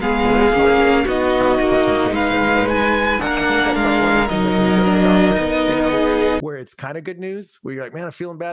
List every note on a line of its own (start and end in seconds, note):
0.00 0.51 G#3
0.00 0.54 B3
0.00 1.04 G#4
0.00 1.08 F5
0.51 1.05 A#3
0.51 1.07 C#4
1.04 1.58 B3
1.04 3.20 D#4
1.04 2.11 F#4
1.04 2.14 D#5
1.58 2.11 A#3
2.11 3.18 G#3
2.11 3.21 B4
2.11 2.68 F5
2.68 3.21 G#5
3.20 3.75 A#3
3.20 4.27 D4
3.20 5.89 A#4
3.20 3.75 F#5
3.75 4.29 G#3
3.75 4.28 F5
4.28 5.37 F#3
4.28 4.83 D#4
4.28 6.40 D#5
4.84 5.35 D4
5.35 6.40 B3
5.35 6.40 D#4
5.89 6.40 G#4